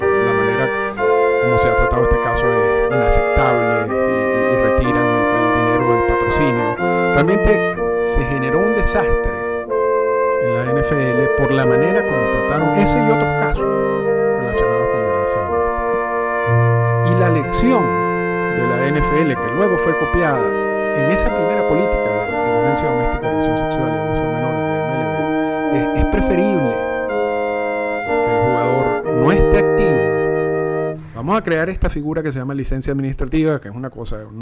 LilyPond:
<<
  \new Staff \with { instrumentName = "trumpet" } { \time 4/4 \tempo 4 = 62 d''4 f''4 d''4 f''4 | dis''4 d''4 c''4 f''8 dis''8 | d''2 c''4 d''4 | dis''4 f''4 dis''2 |
d''2 c''2 | d''4 dis''4 f''2 | g''1 | f''2 dis''2 | }
  \new Staff \with { instrumentName = "horn" } { \time 4/4 ais'4 c''4 ais'4 d''4 | c''4 ais'2 a'4 | ais'2 c''4 ais'4~ | ais'4. a'8 ais'4 c''4 |
ais'2 a'2 | ais'2 c''4 ais'4~ | ais'2. c''4~ | c''4 ais'8 gis'8 g'2 | }
  \new Staff \with { instrumentName = "trombone" } { \time 4/4 g'4 f'4. g'8 gis'4 | g'4 f'4. dis'16 d'16 c'8 f'8~ | f'1 | ais8 c'8 d'4 c'8 ais8 f'4~ |
f'1~ | f'4 dis'2 d'4 | dis'1~ | dis'4 d'4 ais2 | }
  \new Staff \with { instrumentName = "tuba" } { \time 4/4 g4 a4 ais2 | c'4 d'8 dis'8 f'4 f4 | ais2 a4 ais8 a8 | g4 d4 g4 a4 |
ais4 ais,4 f2 | ais4 g4 gis4 ais4 | dis2 dis'8 d'8 c'8 ais8 | gis4 ais4 dis2 | }
>>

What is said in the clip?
la manera como se ha tratado este caso es inaceptable y, retiran el, dinero del patrocinio. Realmente se generó un desastre en la NFL por la manera como trataron ese y otros casos relacionados con violencia doméstica. Y la lección de la NFL, que luego fue copiada en esa primera política de, violencia doméstica, agresión sexual y abuso de menores de MLB, es preferible que el jugador no esté activo. Vamos a crear esta figura que se llama licencia administrativa, que es una cosa, un